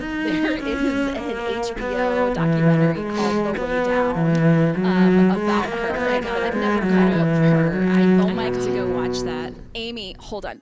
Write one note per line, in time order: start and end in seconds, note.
0.00 0.59 D#4
0.60 1.16 C#4
1.16 1.76 A#3
1.80 2.36 B3
2.36 2.95 E3
2.95 3.55 G#3
3.57 4.15 B3
4.15 4.74 E3
4.76 5.34 F#3
5.34 5.63 G#3
5.64 5.94 A#3
5.96 6.22 B3
6.22 6.52 A#3
6.52 6.82 G#3
6.82 7.12 F#3
7.14 7.71 E3
7.71 8.30 F#3
8.31 9.50 B2